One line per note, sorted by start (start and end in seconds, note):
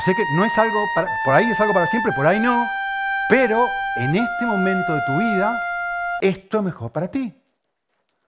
0.00 1.03 A#5
1.04 2.07 A5
2.07 4.14 G5
4.16 6.20 F5